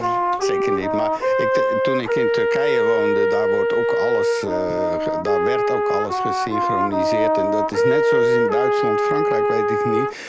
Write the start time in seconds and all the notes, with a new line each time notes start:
0.00 F4
0.39 G4
0.81 D#4
1.21 C5
2.07 A#4
4.46 D#4
5.25 G#4
6.08 F#4
6.50 F4
6.90 D#4
7.74 A#4
8.50 G#4